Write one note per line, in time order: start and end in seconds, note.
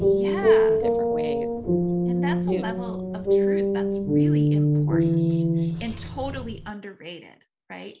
0.00 0.41 G3
0.42 0.82 A3
0.82 1.63 A#3
1.67 2.45 F3
2.45 3.25 F#3
3.25 4.06 G3
4.07 4.88 D3
4.89 5.71 E3